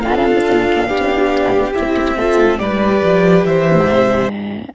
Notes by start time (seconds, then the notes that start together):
0.00 D4 F4 A4 F5
0.88 B3 D4 G4
1.74 C4 E4 E5
2.16 F4 A4
2.57 G3 G4 B4 D5
3.04 F3
3.44 E3 C5 E5
3.90 C3